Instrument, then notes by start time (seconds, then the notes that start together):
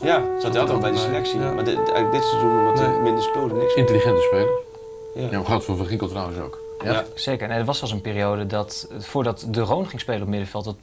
horn
0.01 F#4
1.74 A4
3.50 B4
4.64 A4